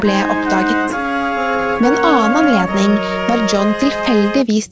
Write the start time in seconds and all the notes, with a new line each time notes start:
0.00 G#3 D#4 C5 G#5
0.45 F#5
0.90 C#4 G#4 C#5 F5
1.35 C4
1.80 A#3 C#4 F#5
2.20 G#3 F5
2.66 F#3 A#4 D#5
3.55 G#3 G#4 C5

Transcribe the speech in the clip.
ble oppdaget. Ved en annen anledning var John tilfeldigvis